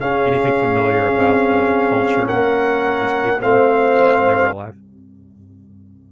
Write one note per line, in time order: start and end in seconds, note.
0.00 3.40 C#4
0.00 1.14 C#4
0.00 2.26 G#4
0.00 2.26 F5
1.15 2.28 C4
2.26 3.41 A#3
2.26 3.39 A#4
2.26 3.41 F#5
3.40 4.53 A3
3.40 4.53 C4
3.40 4.53 C5
3.40 4.53 F5